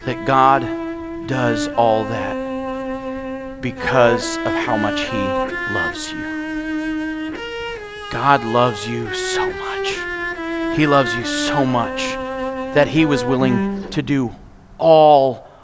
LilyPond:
\new Staff \with { instrumentName = "cello" } { \time 4/4 \tempo 4 = 139 e'2. d'4 | c'1~ | c'8. b4 e'4 d'4 c'16~ | c'8. f'4 dis'2~ dis'16~ |
dis'4 ais'4 gis'2~ | gis'4 fis'4 g'4 f'4 | e'4 f'4 d'4 c'4~ | c'2 b4 g4 | }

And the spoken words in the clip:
That God does all that because of how much He loves you. God loves you so much. He loves you so much that He was willing to do all